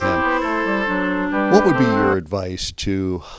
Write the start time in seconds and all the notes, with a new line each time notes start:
0.00 C4 E4 G4 C5
0.22 B3
0.40 A3 A4
0.64 G3
0.86 F#3 D4
1.31 G3 G4 B4
1.70 A3 C4 C5
1.94 F#4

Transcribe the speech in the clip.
him. What would be your advice to